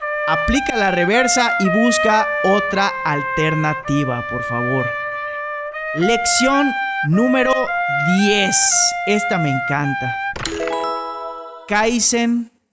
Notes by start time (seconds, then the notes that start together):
0.00 D5
0.54 G5
1.12 F5
1.64 D#5
2.18 D5
2.74 C5
3.84 D5
5.72 D#5
6.00 F5
6.53 G5
7.12 D#5
7.67 F5
8.17 G5
8.70 F5
9.82 G5